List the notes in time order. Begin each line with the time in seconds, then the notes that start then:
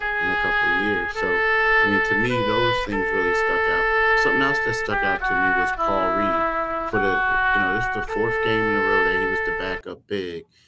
0.00 G#4
1.15 A4
2.29 B4
2.90 A4
4.90 G4
5.20 F#4
5.76 E4
6.92 F#4
8.08 A4